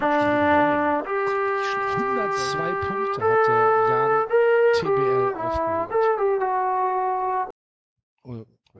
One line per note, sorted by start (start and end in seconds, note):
0.00 1.05 D4
1.05 3.19 G4
3.20 4.27 A4
4.29 4.83 A#4
4.84 5.34 G4
5.34 5.88 E4
5.90 6.17 A4
6.17 6.40 G4
6.40 7.47 F#4